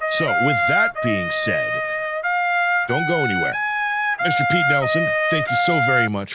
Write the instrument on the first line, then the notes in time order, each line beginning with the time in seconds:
trumpet
0.00 D#5
0.27 F5
0.95 D#5
2.23 F5
2.88 F#5
3.52 G#5
4.18 F5
4.81 D#5
5.46 F5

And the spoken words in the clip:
So, with that being said, don't go anywhere. Mr. Pete Nelson, thank you so very much